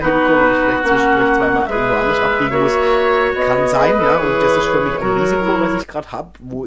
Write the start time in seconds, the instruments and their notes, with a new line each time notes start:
0.00 bassoon B3, clarinet D#4, oboe F#4, flute B4
0.83 bassoon A#3, clarinet C#4, flute F#5
1.65 bassoon G#3, clarinet G#4, oboe B4, flute E5
2.50 bassoon A#3, clarinet F#4, oboe C#5
3.34 bassoon B3, flute D#5
3.73 clarinet G#4, oboe B4
3.96 clarinet A4
4.15 bassoon E3, clarinet G#4, flute C#5
4.99 bassoon F#3, clarinet F#4, oboe A#4
5.40 clarinet E4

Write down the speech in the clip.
hinkomme, ob ich vielleicht zwischendurch zweimal irgendwo anders abbiegen muss, kann sein, ja, und das ist für mich ein Risiko, was ich gerade habe, wo